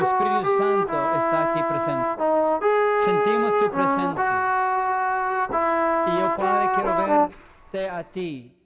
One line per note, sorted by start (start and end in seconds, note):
0.00 0.43 F#4
0.43 0.87 G4
0.87 2.18 E4
2.18 2.60 D#4
2.60 3.71 G#4
3.71 4.15 C#4
4.17 5.49 F#4
5.51 6.40 E4
6.40 6.84 F#4
6.85 7.07 E4
7.07 7.29 D4